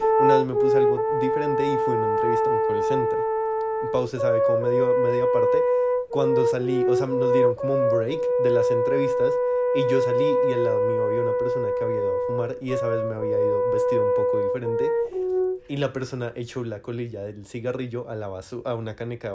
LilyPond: \new Staff \with { instrumentName = "horn" } { \time 4/4 \tempo 4 = 123 a'4 gis'4 a'2~ | a'1~ | a'8 cis''4 b'2~ b'8~ | b'8 ais'4 fis'4 b'4 cis''8~ |
cis''8 b'2.~ b'8~ | b'1~ | b'2 cis''4 b'4~ | b'2 ais'4 fis'4 | }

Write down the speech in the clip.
una vez me puse algo diferente y fue una entrevista a un call center. Pau se sabe como medio, media parte, cuando salí, o sea, nos dieron como un break de las entrevistas y yo salí y al lado mío había una persona que había ido a fumar y esa vez me había ido vestido un poco diferente y la persona echó la colilla del cigarrillo a la basura, a una caneca de